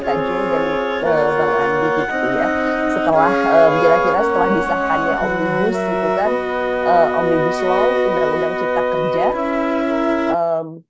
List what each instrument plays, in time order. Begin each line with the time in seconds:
0.00 bassoon C4, cello F4, saxophone G#4, clarinet C#5
1.02 bassoon A#3, saxophone C#5, clarinet F#5
2.08 bassoon C4, cello D#4, saxophone D#5
3.10 bassoon C#4, cello G#4, saxophone C#5, clarinet F5
3.64 bassoon B3
4.15 bassoon A#3, cello C#4, clarinet F#5
4.64 bassoon G#3
5.17 bassoon F#3, cello F#4, saxophone B4
5.68 saxophone A#4, clarinet E5
6.21 bassoon B3, saxophone B4, clarinet D#5
9.32 bassoon C#4, cello E4, clarinet E5
9.86 saxophone A#4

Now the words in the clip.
Kak Jul dan uh, Bang Andi gitu ya. Setelah um, kira-kira setelah disahkannya omnibus itu kan uh, omnibus law, undang-undang cipta kerja um,